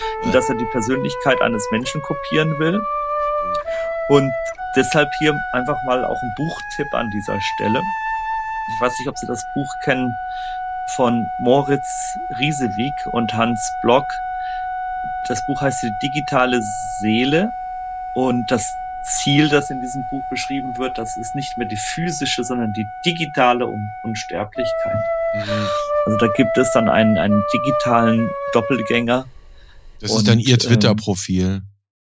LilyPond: \new Staff \with { instrumentName = "flute" } { \time 4/4 \tempo 4 = 66 a'4 b'4 cis''4 d''4 | e''4 fis''2 gis''4 | a''2 fis''2~ | fis''1~ |
fis''1~ | fis''1~ | fis''2. e''4 | d''4 e''4 d''4 cis''4 | }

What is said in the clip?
in das er die Persönlichkeit eines Menschen kopieren will. Oh. Und deshalb hier einfach mal auch ein Buchtipp an dieser Stelle ich weiß nicht, ob Sie das Buch kennen von Moritz Riesewig und Hans Block. Das Buch heißt die digitale Seele und das Ziel, das in diesem Buch beschrieben wird, das ist nicht mehr die physische, sondern die digitale Unsterblichkeit. Mhm. Also da gibt es dann einen, einen digitalen Doppelgänger. Das und, ist dann Ihr ähm, Twitter-Profil.